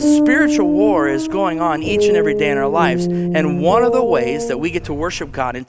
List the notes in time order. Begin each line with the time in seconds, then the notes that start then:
0.00 D4
0.91 D#4
1.86 G#3
2.76 F3
3.68 A#3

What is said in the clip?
spiritual war is going on each and every day in our lives, and one of the ways that we get to worship God and